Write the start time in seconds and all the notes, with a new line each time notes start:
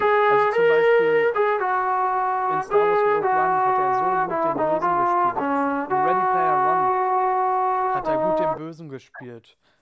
0.00 G#4
0.52 A#4
1.34 G#4
1.59 F#4
2.71 G#4
3.22 F#4
4.29 E4
4.57 D#4
4.81 F4
5.38 C#4
5.89 F#4
8.03 D#4